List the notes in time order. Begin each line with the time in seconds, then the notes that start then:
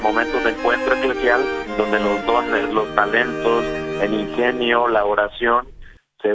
0.00 D#4 A#4 G5
0.28 D4
0.54 C4 C5 G#5
1.10 A#3 G4 G5
1.65 G#3 C5 F5
2.19 A#3 D4 A#4
2.47 G#4
2.74 D#3 A#3 G4 D#5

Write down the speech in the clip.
momentos de encuentro eclesial donde los dones, los talentos, el ingenio, la oración se